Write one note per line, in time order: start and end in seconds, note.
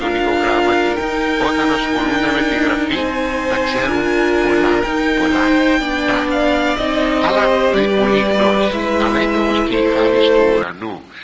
0.00 0.97 D4
0.00 0.98 F4
0.00 2.91 A#4
0.00 0.95 F5
0.95 3.88 D#4
0.95 1.95 D#4
0.95 2.89 G5
1.95 2.88 D4
2.88 3.85 C4
2.88 3.87 C5
2.88 4.82 G#5
3.85 4.82 D4
3.85 4.84 F4
3.85 5.31 A#4
4.82 5.81 D#4
4.82 5.79 D#4
4.82 6.27 G5
5.31 5.79 C5
5.79 6.76 B3
5.79 6.77 D4
5.79 7.25 D5
6.30 6.76 F5
6.76 7.73 C4
6.76 7.26 D#4
6.76 7.73 D#5
7.26 8.71 G4
7.26 7.76 C5
7.73 8.70 G3
7.73 9.69 B4
7.73 8.69 D5
8.71 9.66 G#3
8.71 10.63 E4
8.71 9.68 E5
9.66 10.62 A3
9.66 10.63 A4
9.66 10.63 C5